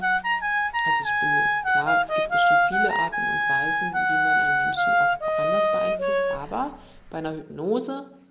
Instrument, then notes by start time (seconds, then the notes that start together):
clarinet
0.00 F#5
0.22 A#5
0.40 G#5
0.72 A#5
1.03 G#5
1.63 F#5
1.85 F5
2.08 D#5
2.29 F5
2.71 F#5
2.88 A#5
3.11 G#5
3.93 F#5
4.75 F5
5.19 D#5
5.98 C#5